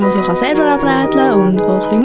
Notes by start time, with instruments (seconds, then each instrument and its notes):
0.00 tuba B3, horn F#4, saxophone B4, flute D#5
0.51 tuba F#3, saxophone A#4, flute C#5
0.79 tuba E3
1.00 tuba D#3, horn G4, flute D#5
1.25 flute C#5
1.52 tuba G#3, horn D#4, saxophone G#4, flute B4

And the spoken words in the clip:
man so kann selber abrädeln und wo ein bisschen